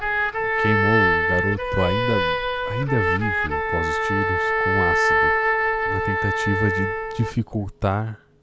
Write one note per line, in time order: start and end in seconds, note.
0.00 0.32 G#4
0.33 1.58 A4
1.58 2.85 B4
2.87 3.19 A4
3.19 3.49 G#4
3.49 7.32 A4